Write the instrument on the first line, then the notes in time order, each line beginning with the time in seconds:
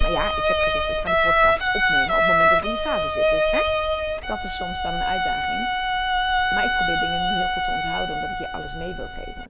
violin
0.00 D#5
1.06 E5
1.60 F#5
2.08 E5
2.63 D#5
4.22 F#5